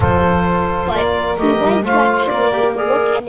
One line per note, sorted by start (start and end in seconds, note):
0.00 0.90 F3
0.00 1.37 F4
0.00 0.91 A4
0.00 0.93 C5
0.90 1.35 A#3
0.90 1.84 A#4
0.90 1.38 D5
1.38 1.60 A3
1.38 1.84 G4
1.38 1.84 D#5
1.61 1.82 G3
1.82 2.28 A3
1.82 2.51 F4
1.82 2.30 C5
1.82 2.26 F5
2.26 3.20 A#3
2.26 2.74 A#4
2.26 2.72 D5
2.51 2.74 G4
2.74 3.20 G#4
2.74 3.20 A#4
2.74 3.20 D5